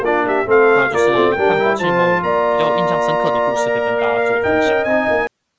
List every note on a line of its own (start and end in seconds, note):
0.00 0.44 A#3
0.00 0.46 D4
0.00 0.25 F4
0.00 0.26 D5
0.26 0.48 G4
0.26 0.49 E5
0.46 0.90 A3
0.46 0.90 C4
0.46 0.91 A4
0.46 0.93 F5
0.90 1.12 A#3
0.90 1.14 A#3
0.90 1.33 F4
0.90 1.31 D5
1.14 1.36 A3
1.14 1.37 C4
1.31 1.79 G3
1.31 1.59 D4
1.31 1.77 A#4
1.31 1.75 G5
1.59 1.81 E4
1.78 2.22 F3
1.78 3.55 F4
1.78 2.21 C5
1.78 2.22 A5
2.22 4.41 A#3
2.22 4.42 D5
2.22 3.98 A#5
3.55 4.86 A#4
3.98 4.42 F5
4.42 4.65 D#4
4.42 5.27 D#5
4.42 4.84 G5
4.65 4.85 C#4
4.84 5.07 C4
4.84 5.27 D#4
4.84 5.27 G#5
5.10 5.27 A#3